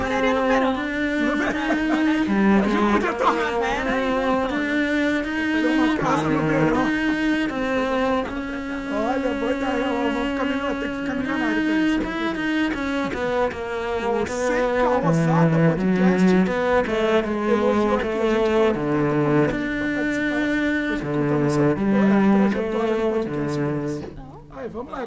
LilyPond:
\new Staff \with { instrumentName = "cello" } { \time 4/4 \tempo 4 = 80 c'4 d'4 dis'4 g8 gis8 | ais4 c'4 d'4 dis'4 | dis4 dis'4 c'4 cis'4~ | cis'2. dis'4 |
e'8 dis'8 cis'8 b8 ais4 b4 | e4 fis4 b8 a8 gis4 | a4 d4 d'2 | d4 g4 a4 d4 | }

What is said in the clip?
Moraria no verão. No verão. Moraria no verão, a gente podia na ter... primavera e no outono. Depois Tem uma casa no verão. Depois eu voltava pra cá. Olha, boa ideia. Vamos ficar milionário. Tem que ficar milionário pra isso, não vai ter jeito. O Sem Caosada Podcast é, elogiou aqui a gente falou que tá, tá convidando a gente para participar, pra gente contar a nossa é, trajetória no podcast deles. Não, Aí, vamos, vamos. lá.